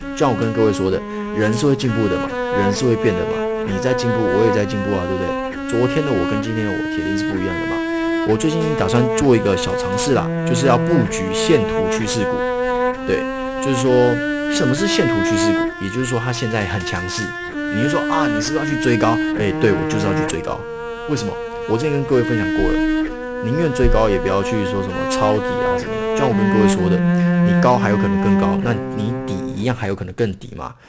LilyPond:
\new Staff \with { instrumentName = "cello" } { \time 4/4 \tempo 4 = 65 cis'4 gis4 cis'8 b8 a4 | b4 c'4 cis'4 dis'4 | e'4 a4 b4 e4 | a4 b4 c'4 d'4 |
e'4 f'2 d'4 | dis'4 dis4 ais2 | dis'4 b2 c'8 b8 | a8 g8 f4 g4 c4 | }